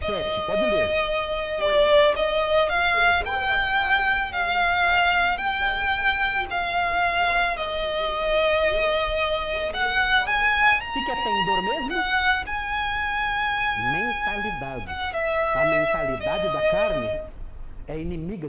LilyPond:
\new Staff \with { instrumentName = "violin" } { \time 4/4 \tempo 4 = 111 dis''2. d''4 | dis''4 f''4 g''2 | f''2 g''2 | f''2 dis''2~ |
dis''2 fis''4 gis''4 | ais''2 fis''4 gis''4~ | gis''2.~ gis''8 fis''8 | e''2 dis''2 | }